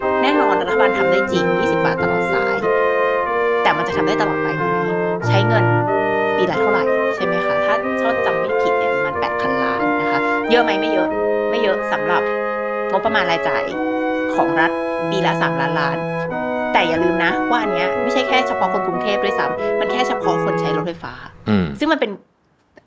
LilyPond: <<
  \new Staff \with { instrumentName = "trumpet" } { \time 4/4 \tempo 4 = 92 c''4 f''4 g''4 f''4 | dis''4 d''4 c''2 | ais'4 dis''4 f''8 dis''8 d''4 | dis''4 f''4 d''4 f''4 |
g''4 dis''2. | e''4 fis''4 gis''2~ | gis''4 fis''4 gis''8 fis''8 e''4~ | e''4 dis''4 e''4 cis''4 | }
  \new Staff \with { instrumentName = "horn" } { \time 4/4 g'4 c''4 ais'4 a'8 ais'8 | c''4 ais'2 a'4 | f'4 ais'4 c''4 d''4 | c''2 ais'2~ |
ais'4 c''2. | cis''4 b'2.~ | b'2. cis''4~ | cis''4 b'2. | }
  \new Staff \with { instrumentName = "trombone" } { \time 4/4 dis'8 d'8 c'2. | f'2 g'4 f'8 dis'8 | d'2 c'4 g'4~ | g'4 f'2. |
dis'2 gis'2~ | gis'4 fis'4 e'2~ | e'4 dis'4 e'8 fis'8 gis'4 | fis'2 e'8 fis'8 gis'4 | }
  \new Staff \with { instrumentName = "tuba" } { \time 4/4 c'8 ais8 a8 g8 f8 e8 f8 g8 | a4 ais4 dis4 f4 | ais,4 g4 a4 b4 | c'8 ais8 a4 ais8 c'8 d'4 |
dis'4 gis2. | cis'4 dis'4 e'4 e4~ | e4 b4 e'8 dis'8 cis'8 b8 | ais8 fis8 b8 ais8 gis4 e4 | }
>>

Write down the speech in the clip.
แน่นอนรัฐบาลทำได้จริง 20 บาทตลอดสาย แต่มันจะทำได้ตลอดไปไหมใช้เงินปีละเท่าไหร่ใช่ไหมคะ ถ้าชอบจำไม่ผิดเนี่ยประมาณแปดพันล้านนะคะเยอะไหมไม่เยอะไม่เยอะสำหรับงบประมาณรายจ่ายของรัฐปีละสามล้านล้านแต่อย่าลืมนะว่าอันเนี้ยไม่ใช่แค่เฉพาะคนกรุงเทพด้วยซ้ำมันแค่เฉพาะคนใช้รถไฟฟ้าซึ่งมันเป็น